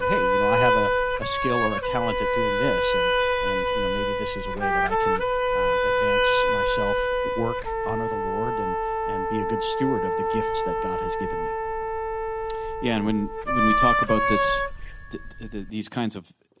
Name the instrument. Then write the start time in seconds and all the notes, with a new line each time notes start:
oboe
0.00 B4
1.20 C#5
1.81 B4
4.59 G4
4.89 A4
5.18 B4
7.63 A4
13.45 D5
14.07 C#5